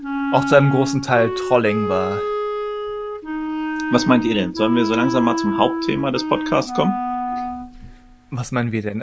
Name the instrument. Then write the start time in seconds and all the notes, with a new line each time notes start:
clarinet
0.00 C#4
1.08 F#4
1.61 G#4
3.22 D#4
4.53 E4
6.09 D#4
6.63 B3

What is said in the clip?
auch zu einem großen Teil Trolling war. Was meint ihr denn? Sollen wir so langsam mal zum Hauptthema des Podcasts kommen? Was meinen wir denn?